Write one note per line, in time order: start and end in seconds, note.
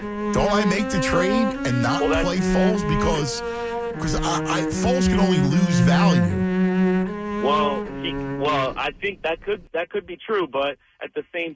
0.00 0.76 G#3
0.76 1.54 C4
1.54 2.33 C#4
2.37 2.74 F#3
2.74 3.14 G#3
3.17 3.94 A#3
3.94 4.72 D#3
4.72 5.50 F#3
5.50 6.29 F3
6.29 7.06 F#3
7.06 7.85 G#3
7.88 8.67 C#3